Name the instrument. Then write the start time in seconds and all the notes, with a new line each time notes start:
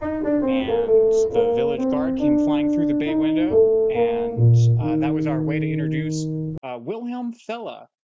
tuba
0.01 D#4
0.24 D4
0.41 C4
0.68 A#3
0.86 A3
1.33 A#3
1.77 C4
2.19 D4
3.06 D#4
3.50 A3
3.94 A#3
4.37 A#2
4.81 D#3